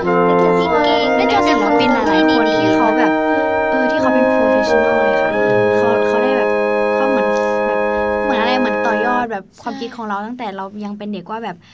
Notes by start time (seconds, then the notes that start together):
0.00 F3 C4 A4 F5
0.69 A#3 D4 A#4
1.01 C4 D#4
1.35 D4 F4
1.66 A#3 D4
2.02 D#4 G5
3.32 C#4
3.98 C4 C5 G#5
4.64 A#3 C#5 G5
5.29 G#3 C5 G#5